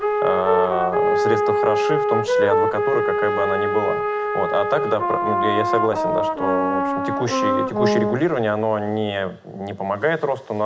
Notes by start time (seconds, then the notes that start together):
0.00 G#4
0.45 A4
0.69 F#4
0.92 G#4
2.26 B4
2.49 A4
2.74 G#4
4.99 F4
5.94 D#4
6.36 C#4
7.28 C4
7.71 G#3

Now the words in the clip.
э, средства хороши, в том числе и адвокатура, какая бы она ни была. Вот. А так, да, я согласен, да, что в общем, текущее, текущее регулирование, оно не, не помогает росту, но